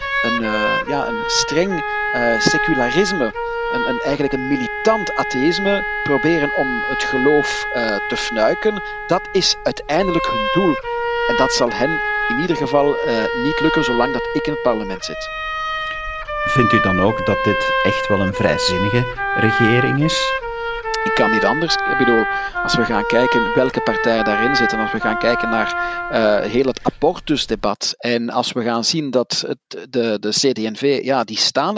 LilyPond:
\new Staff \with { instrumentName = "oboe" } { \time 4/4 \tempo 4 = 72 cis''8 c''8 ais'4 gis'2 | ais'4 gis'2.~ | gis'1 | c''4 ais'4 gis'4 ais'4~ |
ais'2 dis''4. d''8~ | d''8 c''4. b'4 g'4 | c''8 ais'8 a'4 g'4 f'8 ais'8~ | ais'8 a'8 g'4 f'2 | }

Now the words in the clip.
een, uh, ja, een streng uh, secularisme een, een, eigenlijk een militant atheïsme proberen om het geloof uh, te fnuiken, dat is uiteindelijk hun doel. En dat zal hen in ieder geval uh, niet lukken zolang dat ik in het parlement zit. Vindt u dan ook dat dit echt wel een vrijzinnige regering is? Ik kan niet anders. Ik bedoel, als we gaan kijken welke partijen daarin zitten, als we gaan kijken naar uh, heel het abortusdebat en als we gaan zien dat het, de, de CD&V, ja, die staan